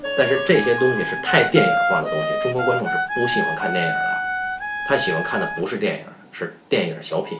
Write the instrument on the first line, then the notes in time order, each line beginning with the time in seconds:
clarinet
0.03 C#5
0.51 G#5
1.25 F#5
1.54 F5
2.03 D#5
2.57 F5
2.83 F#5
3.08 G#5
3.59 F#5
4.59 G#5